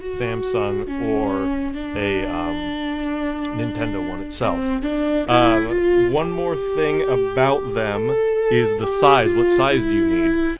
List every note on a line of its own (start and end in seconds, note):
0.00 0.87 F#4
0.87 1.74 C#4
1.74 4.38 D4
4.41 4.82 C4
4.82 5.26 D4
5.29 5.69 E4
5.69 6.13 F4
6.17 7.93 G4
7.93 8.81 A4
8.81 9.22 G4
9.22 9.67 F4
9.69 10.57 E4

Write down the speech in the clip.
Samsung, or a um, Nintendo one itself. Um, one more thing about them is the size. What size do you need?